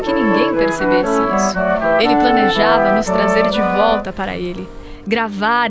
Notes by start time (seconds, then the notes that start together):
0.00 C#3 E4 A4 C#5
0.28 D3
0.53 E3 G#4 B4
0.78 D4 F#4
1.01 A3 C#4 E4 C#5
1.27 G3 B3
1.53 F#3 A3 F#4 D5
1.79 E3 G4 E5
2.01 D3 D4 A4 F#5
2.27 C4
2.52 E3 B3 E5
2.76 G4
3.05 F#3 A3 A4 D5
3.52 G#3 B3 B4